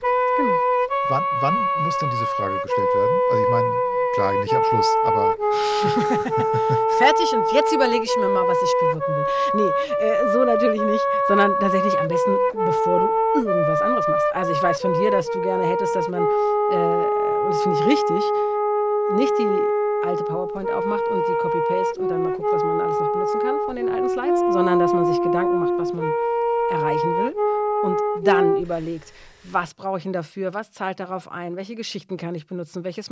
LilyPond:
\new Staff \with { instrumentName = "saxophone" } { \time 4/4 \tempo 4 = 67 b'4 cis''2 b'4~ | b'4 a'4 gis'4 a'4~ | a'4 b'4 cis''4 d''4 | cis''4. b'8 a'4 d''4 |
cis''8 b'8 ais'4 gis'2~ | gis'2. ais'4~ | ais'8 fis'8 gis'4. fis'8 f'4~ | f'4 ais'4. gis'4 g'8 | }